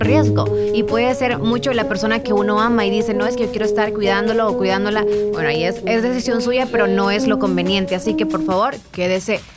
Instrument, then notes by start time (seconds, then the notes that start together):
tuba
0.00 G#2
0.44 G#3
0.88 C#4
1.32 C#3
1.80 C#4
2.23 B3
2.69 A#3
3.12 B3
3.56 G#3
4.04 A#3
4.48 B3
4.94 G#3
5.37 A#3
5.81 F#3
6.25 B3
6.72 A#3
7.16 C4
7.61 C#4
8.04 D#4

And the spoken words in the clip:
riesgo y puede ser mucho la persona que uno ama y dice, no es que yo quiero estar cuidándolo o cuidándola. Bueno, ahí es, es decisión suya, pero no es lo conveniente. Así que por favor, quédese